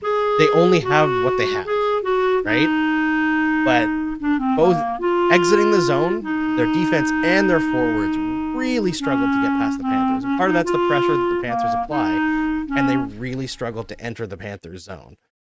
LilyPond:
\new Staff \with { instrumentName = "clarinet" } { \time 4/4 \tempo 4 = 147 gis'2 fis'2 | gis'4 fis'4 dis'2~ | dis'2~ dis'16 d'8 c'8 ais8.~ | ais16 f'2. dis'8.~ |
dis'1~ | dis'2 cis'2 | c'4 cis'8 dis'8 f'2 | ais4 dis'2 cis'4 | }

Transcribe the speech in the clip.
they only have what they have, right? But both exiting the zone, their defense and their forwards really struggled to get past the Panthers. And part of that's the pressure that the Panthers apply, and they really struggled to enter the Panthers zone.